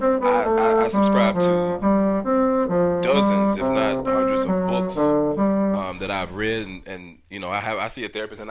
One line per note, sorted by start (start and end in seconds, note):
0.00 0.20 C4
0.20 0.42 B3
0.43 0.88 A3
0.92 1.33 G3
1.33 1.78 F3
1.81 2.24 G3
2.24 2.68 C4
2.68 3.11 F3
3.11 3.56 G3
3.58 4.03 C3
4.04 4.46 C4
4.46 4.91 F#3
4.95 5.35 D3
5.35 5.80 G3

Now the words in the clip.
I, I, I subscribe to dozens, if not hundreds, of books um, that I've read, and, and, you know, I have I see a therapist, and,